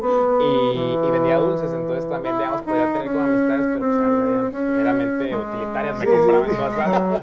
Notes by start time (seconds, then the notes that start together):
0.00 B3
0.74 E3
2.23 E4
2.66 D#4
3.04 C#4
3.79 C4
4.51 C#4
5.31 G#3
6.04 A#3
6.46 G#3
6.84 F#3